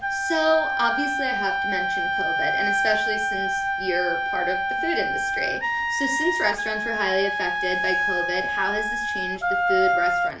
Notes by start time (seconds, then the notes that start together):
0.00 G5
5.60 A#5
6.56 G#5
9.40 F5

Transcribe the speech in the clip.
So, obviously, I have to mention COVID, and especially since you're part of the food industry. So, since restaurants were highly affected by COVID, how has this changed the food restaurant